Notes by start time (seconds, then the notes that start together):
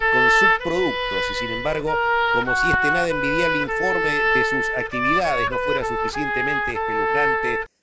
0.00 A4
0.59 B4
1.86 A#4
2.45 F#4
3.09 B4
3.67 A4
4.91 D5
5.23 C#5
5.50 B4
5.81 A4
6.12 G#4
6.74 A4